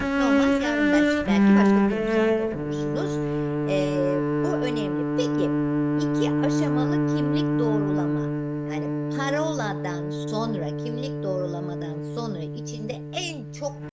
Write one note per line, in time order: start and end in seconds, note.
0.00 0.61 C#4
0.61 1.24 D4
1.26 1.89 G3
1.89 2.52 A3
2.53 13.89 D3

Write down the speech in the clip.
ne olmaz yarın belki başka kurumsalda olursunuz. E, bu önemli. Peki iki aşamalı kimlik doğrulama yani paroladan sonra kimlik doğrulamadan sonra içinde en çok